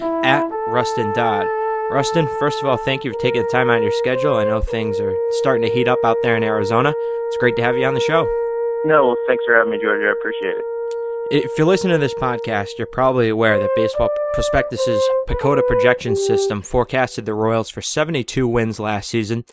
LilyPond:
\new Staff \with { instrumentName = "horn" } { \time 4/4 \tempo 4 = 116 e'4 a'2.~ | a'2 ais'2 | c''4 ais'2.~ | ais'1~ |
ais'1~ | ais'1~ | ais'2 c''4 d''4~ | d''8 c''4 b'16 a'16 b'4 g'4 | }